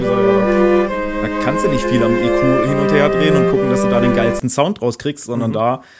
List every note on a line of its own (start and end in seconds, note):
0.00 0.90 G3
0.00 0.44 G4
0.00 0.87 B4
0.00 0.89 D5
0.44 0.88 F4
0.87 2.66 G#3
0.87 1.79 D#4
0.87 3.52 C5
0.87 2.21 C5
1.80 2.66 F4
2.22 2.65 D5
2.65 3.10 G3
2.65 3.98 G4
2.65 3.53 D#5
3.13 3.53 F3
3.53 4.40 G3
3.53 4.40 B4
3.53 4.40 D5
3.98 4.40 F4